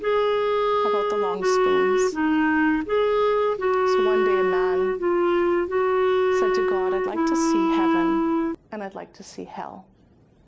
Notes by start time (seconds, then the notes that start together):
0.00 G#4
1.38 F#4
2.11 D#4
2.85 G#4
3.57 F#4
4.98 F4
5.67 F#4
7.13 E4